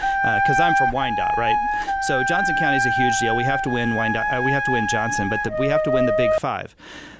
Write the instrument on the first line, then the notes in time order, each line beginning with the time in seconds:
flute
0.00 G5
0.94 G#5
1.85 G5
3.66 G#5
5.48 D#5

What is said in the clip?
because uh, I'm from Wyandotte, right? So Johnson County is a huge deal. We have to win Wyandotte. Uh, we have to win Johnson, but the, we have to win the Big Five.